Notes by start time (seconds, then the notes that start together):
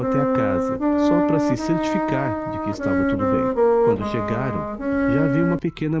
0.00 C4
0.79 D4
1.56 D#4
2.78 C#4
3.17 C4
3.55 A#3
4.00 G#3
4.77 C#4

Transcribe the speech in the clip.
até a casa, só para se certificar de que estava tudo bem. Quando chegaram, já havia uma pequena